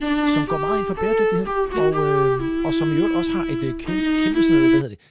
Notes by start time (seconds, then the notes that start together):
0.00 D4
0.47 G4
0.97 A4
1.45 G4
1.71 F#4
1.92 G4
2.39 E4
3.87 D#4
4.34 E4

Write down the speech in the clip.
som går meget ind for bæredygtighed. Ja. Og, øh, og som i øvrigt også har et øh, kæmpe, sådan noget, hvad hedder det?